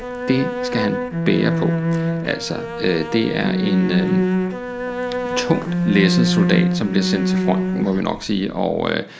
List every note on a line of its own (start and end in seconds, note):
0.00 1.11 B3
1.11 2.24 E3
2.27 3.40 A#3
3.40 4.50 F#3
4.50 5.63 B3
5.66 6.79 F3
6.80 7.93 F#3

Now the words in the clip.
det skal han bære på. Altså, øh, det er en... Øh, tungt læsset soldat, som bliver sendt til fronten, må vi nok sige. Og, øh,